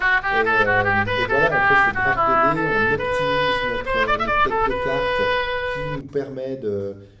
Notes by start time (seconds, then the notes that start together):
0.00 F#4
0.22 G4
0.45 A4
0.65 F#4
0.84 G4
1.06 B4
1.28 A4
1.50 G4
1.94 F#4
2.15 E4
2.55 A4
2.98 B4
3.85 C5
4.07 D5
4.18 E5
4.26 D5
4.49 A4
4.69 B4